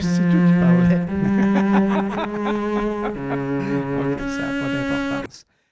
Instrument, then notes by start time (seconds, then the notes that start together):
cello
0.02 F3
1.08 G3
2.11 G#3
3.15 C#3
4.18 C#4